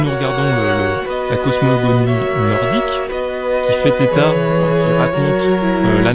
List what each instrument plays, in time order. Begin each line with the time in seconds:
0.00 cello A#3, viola F#4, violin F#5
0.07 violin C#5
1.04 cello B3, violin B4 D#5
2.06 cello A#3, violin C#5 E5
3.08 cello B3, violin B4 D#5
4.07 cello E3, viola G#4, violin C#5
5.11 cello F#3, viola F#4, violin A#4
5.61 viola E4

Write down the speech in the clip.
nous regardons la cosmogonie nordique, qui fait état, qui raconte euh, la